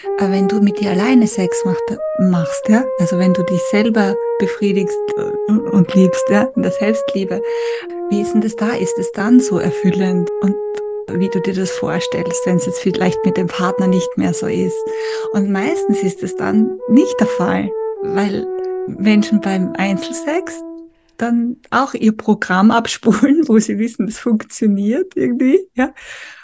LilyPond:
\new Staff \with { instrumentName = "horn" } { \time 4/4 \tempo 4 = 92 g'4 gis'4 ais'4 dis''8 cis''8 | c''2 ais'4 gis'4~ | gis'8 ais'8 c''4 cis''4 ais'4 | f'4 ais'4 gis'2~ |
gis'4 ais'8. b'2 a'16~ | a'8. b'4 a'2 g'16~ | g'8. fis'4 b'4~ b'16 a'8 g'8 | fis'4 e'2. | }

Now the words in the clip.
äh, wenn du mit dir alleine Sex macht, machst, ja? also wenn du dich selber befriedigst äh, und liebst, ja, in der Selbstliebe, wie ist denn das da? Ist es dann so erfüllend und wie du dir das vorstellst, wenn es jetzt vielleicht mit dem Partner nicht mehr so ist? Und meistens ist es dann nicht der Fall, weil Menschen beim Einzelsex dann auch ihr Programm abspulen, wo sie wissen, es funktioniert irgendwie, ja.